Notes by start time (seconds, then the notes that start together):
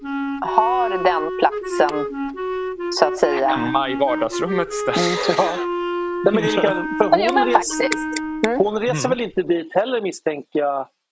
0.00 C#4
0.43 F#4
1.48 G#4
1.61 F#4
1.70 F4
1.90 G#4
2.09 C#4
2.33 F#4
2.76 F4
2.95 F#4
3.19 F4
3.40 D#4
3.81 C#4
4.03 D#4
4.29 F4
4.45 G4
4.67 G#4
5.53 F4
6.37 D#4
7.21 F4
7.65 D#4